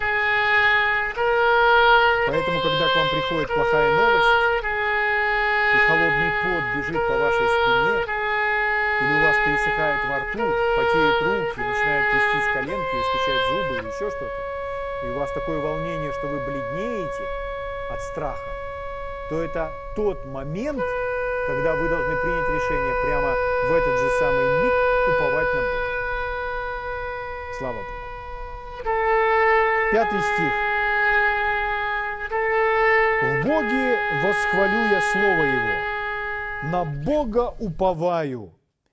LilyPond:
\new Staff \with { instrumentName = "oboe" } { \time 4/4 \tempo 4 = 52 gis'4 ais'4 c''4 ais'4 | gis'2 ais'4 gis'4~ | gis'4 ais'4 gis'4 c''4 | cis''1~ |
cis''2 b'2~ | b'1~ | b'4 a'4 gis'2 | a'4 gis'2. | }